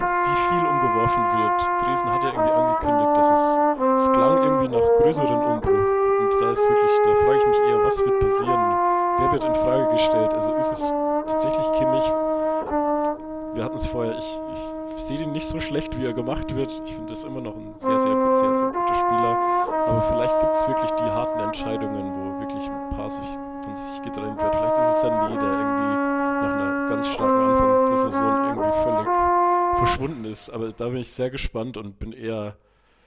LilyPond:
\new Staff \with { instrumentName = "trombone" } { \time 4/4 \tempo 4 = 64 f'2~ f'8 dis'8 d'4 | c'4 ais8 d'8 g'4 gis'4~ | gis'8 g'8 f'4 dis'4. d'8 | dis'4. d'8 dis'2~ |
dis'2. c'4 | f'4 dis'2 cis'4~ | cis'2 dis'4 cis'4~ | cis'4 c'4 cis'8 dis'8 f'4 | }